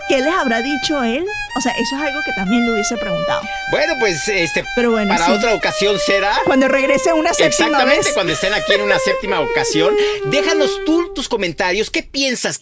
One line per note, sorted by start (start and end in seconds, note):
0.00 1.21 G5
1.26 1.49 G#5
1.49 1.97 A#5
1.98 2.45 G5
2.45 2.94 F5
2.94 3.42 D5
3.42 4.37 G5
4.37 4.61 G#5
4.63 4.88 G5
4.89 5.60 F5
5.60 5.83 D#5
5.83 6.31 D5
6.32 7.29 C5
7.29 8.25 D5
8.25 8.74 D#5
8.74 9.23 C5
9.23 9.71 A#4
9.71 10.19 G#4
10.19 11.16 G4